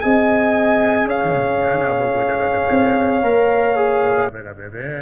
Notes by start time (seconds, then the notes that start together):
0.00 C4 G#4 D#5 G#5
1.05 C#4 C#5 F5
2.70 C4
3.22 A#3 A#4
3.76 G#4